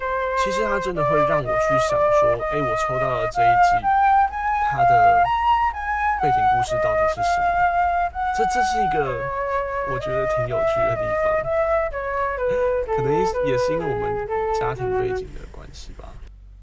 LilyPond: \new Staff \with { instrumentName = "flute" } { \time 4/4 \tempo 4 = 126 c''2 d''4 dis''4 | d''4 dis''2 f''4 | g''4 gis''4 f''4 ais''4 | gis''4 fis''4 dis''4 f''4~ |
f''4 fis''2 cis''4~ | cis''4 dis''4 e''4 dis''4 | e''4 cis''4 b'4 a'4 | b'4 gis'4 a'4 fis'4 | }